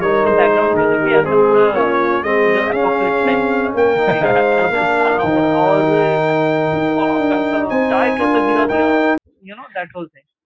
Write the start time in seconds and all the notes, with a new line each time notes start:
0.00 G3 D#4 A#4 C#5
0.25 G#3 C5
0.52 G#4
0.73 D#3 A#4
0.99 G4
1.10 A#3
1.23 G#3 C4 G#4
1.73 A#3 C#4 F4 C#5
2.22 G#3 C4 G#4 D#5
2.72 C#4 F5
3.23 C4
3.74 A#3 A#4 G5
3.97 D#4
4.21 G#3 C5 F5
4.69 A#3 D4 A#4
5.18 D#3 D#4 G5
6.72 D#4
7.17 D4
7.69 C4 C5 G#5
8.18 D4 F4 A#4
8.68 D#4 G5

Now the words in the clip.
मतलब बैकग्राउंड म्यूज़िक भी ऐसा पूरा वो जो एपोक्लिप्स टाइम्स का है ठीक है मतलब कुछ गाना हो रहा और कैसा चाय कैसे गिरा दिया you know that whole thing